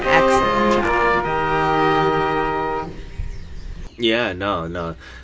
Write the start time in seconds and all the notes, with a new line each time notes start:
0.00 C4 G4 C5 D#5
0.42 G#3 F4
0.82 A#3 A#4 D5
1.23 D#3 G4 D#5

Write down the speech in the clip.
excellent job Yeah, no, no.